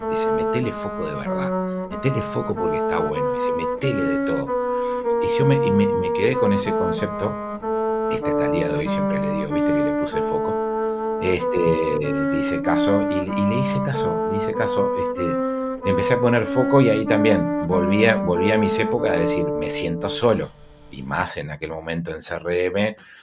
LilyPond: \new Staff \with { instrumentName = "bassoon" } { \time 4/4 \tempo 4 = 95 a4 gis4 fis4 gis4 | a4 b4 cis'4 b4 | ais2 b8 a8 gis4 | a4 d4 g4 d'4 |
a2 b4 cis'4 | d'4 g4 a4 b4 | c'4 b4 cis'4 d'4 | g4 a4 d2 | }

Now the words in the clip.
Dice, metele foco de verdad. Metele foco porque está bueno. Dice, metele de todo. Y yo me, quedé con ese concepto. Este hasta el día de hoy siempre le digo, viste que le puse foco. Este, te hice caso y, le hice caso, le hice caso. Este, le empecé a poner foco y ahí también volví a, volví a mis épocas a decir, me siento solo y más en aquel momento en CRM,